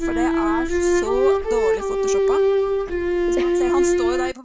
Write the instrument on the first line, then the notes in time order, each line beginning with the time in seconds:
viola
0.00 E4
0.69 F4
1.05 G4
1.44 A4
1.78 G4
2.89 F4